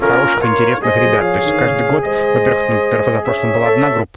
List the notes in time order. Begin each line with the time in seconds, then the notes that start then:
0.00 A#3 C#4 F4 A#4
0.38 F4 A#4 C#5
0.80 G#3 G#4 C5 D#5
1.03 F#3
1.20 F3 C#5 F5
1.43 D#3
1.63 C#3
2.02 G#3 C5 D#5
3.24 C#4 C#5 E5
3.64 A3 A4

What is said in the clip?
хороших, интересных ребят. То есть каждый год, во-первых, например, за прошлым была одна группа,